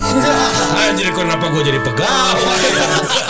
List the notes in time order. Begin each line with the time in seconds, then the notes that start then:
0.00 A2 C#4 E4 A4
0.53 D4 B4
1.01 A3 E4 A4 C#5
1.52 G#3
2.06 F#3 F#4 D5
2.58 D3 C#5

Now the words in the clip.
sama gua. Anjir kenapa gua jadi pegawai?